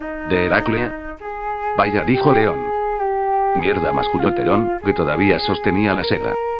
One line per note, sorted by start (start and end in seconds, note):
0.00 1.18 D#4
1.20 2.10 G#4
2.11 2.41 G4
2.41 2.99 G#4
2.99 3.59 G4
3.59 4.18 G#4
4.18 4.78 F4
4.81 6.00 G#4
6.00 6.59 A#4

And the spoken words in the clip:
¿De Heraclea? Vaya, dijo León. Mierda, masculló Terón, que todavía sostenía la seda.